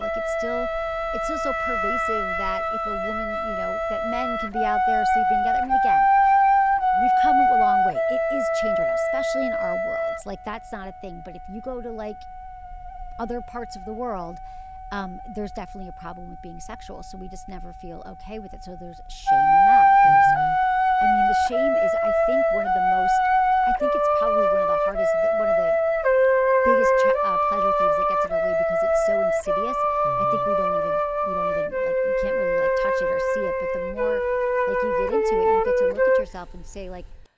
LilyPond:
\new Staff \with { instrumentName = "flute" } { \time 4/4 \tempo 4 = 53 e''1 | fis''4 g''4 fis''4 e''4~ | e''4 fis''2.~ | fis''1~ |
fis''4 g''4 fis''4 e''4 | fis''4 d''4 e''4 c''4 | d''4 e''4 d''2 | c''2 b'4 a'8 b'16 c''16 | }